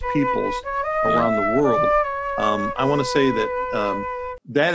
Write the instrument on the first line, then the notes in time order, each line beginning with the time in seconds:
flute
0.01 B4
0.63 C#5
0.83 D#5
1.21 E5
1.63 D5
2.03 C#5
2.75 B4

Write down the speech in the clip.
peoples around yeah. the world. Um, I want to say that um, that